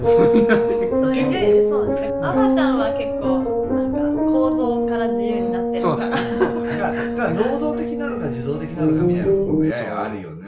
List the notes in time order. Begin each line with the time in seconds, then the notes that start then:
0.03 A#3
0.90 C4
1.40 G#3
1.86 C#4
2.32 C4
2.76 C#4
3.23 C4
3.45 A#3
3.69 C4
3.92 D4
4.16 D#4
4.60 A#3
8.76 D#3
8.98 F3
9.23 G3
9.48 D#3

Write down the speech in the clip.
放送になってそう、えじそうなんですね。うんアバちゃんは結構、なんか、構造から自由になってるそうだね。そうだね。だから、だから能動的なのか受動的なのかみたいなところもややあるよね。